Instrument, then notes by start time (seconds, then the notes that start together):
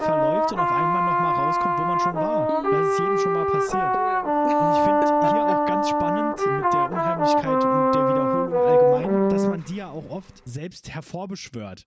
trombone
0.00 D#4
0.56 F4
2.14 D#4
2.63 G4
3.71 F#4
4.24 D4
6.37 G4
6.62 F4
6.95 E4
7.18 D4
7.44 C4
8.49 B3
9.04 G3